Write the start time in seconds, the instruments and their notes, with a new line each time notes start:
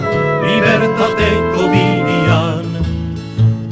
0.00 tuba G#3, trombone E4, horn B4, trumpet E5
0.40 trumpet D5
0.79 tuba A3, horn A4, trumpet C5
1.59 tuba D4, trombone D4, trumpet F5
1.98 trombone C4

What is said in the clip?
libertateko bidian